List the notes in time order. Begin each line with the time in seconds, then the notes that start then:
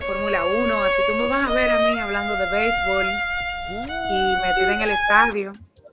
0.00 C#5
1.46 D#5
1.94 F5
3.88 F#5
4.84 G#5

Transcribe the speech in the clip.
Fórmula 1, así tú me vas a ver a mí hablando de béisbol y ah. metida en el estadio.